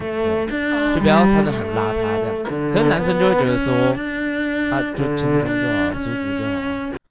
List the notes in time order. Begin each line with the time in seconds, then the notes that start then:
0.00 A3
0.50 D4
0.99 G3
1.46 A3
2.49 D3
2.97 B3
3.47 C#4
3.95 D4
4.97 D3
5.46 D4
5.93 C#4